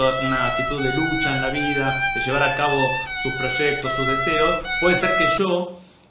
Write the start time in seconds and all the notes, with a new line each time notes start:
0.02 E5
0.77 F#5
1.54 G5
2.31 A5
3.06 F#5
3.83 E5
4.64 F#5
5.01 E5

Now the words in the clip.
una actitud de lucha en la vida, de llevar a cabo sus proyectos, sus deseos, puede ser que yo